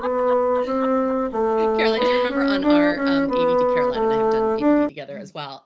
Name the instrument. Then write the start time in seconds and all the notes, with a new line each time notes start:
bassoon
0.00 B3
0.65 C4
1.32 A3
1.95 B3
2.28 C#4
2.62 D4
2.95 C#4
3.28 B3
3.94 A3
4.59 D4